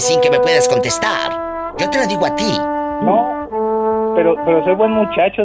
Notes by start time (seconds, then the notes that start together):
0.00 B3
0.87 E4
1.77 D4
3.49 A3
4.35 D4
4.78 E4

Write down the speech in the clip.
sin que me puedas contestar. Yo te lo digo a ti. No, pero pero soy buen muchacho,